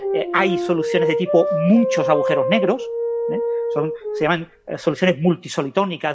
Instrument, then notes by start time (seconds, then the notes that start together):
horn
0.00 G4
0.22 F4
0.74 A#4
1.24 D5
1.72 C5
2.76 A#4
4.01 G#4